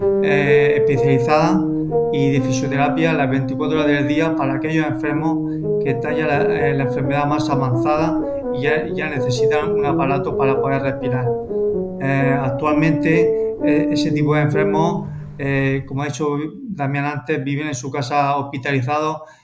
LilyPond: \new Staff \with { instrumentName = "tuba" } { \time 4/4 \tempo 4 = 128 g4 a4 ais4 dis4 | ais4 c'2. | d'4 dis'2 dis4 | gis8 ais8 b8 gis8 ais8 b8 cis'8 dis'8 |
b8 e'8 dis'8 cis'8 b8 ais8 fis8 b8 | a8 gis8 e8 fis8 gis8 ais8 cis'8 b8 | ais8 gis8 fis4 b8 cis'8 d'4 | a4 d'4 d4 g4 | }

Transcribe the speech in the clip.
especializada y de fisioterapia las 24 horas del día para aquellos enfermos que están ya la, enfermedad más avanzada y ya, ya, necesitan un aparato para poder respirar. actualmente ese tipo de enfermos, como ha dicho Damián antes, viven en su casa hospitalizados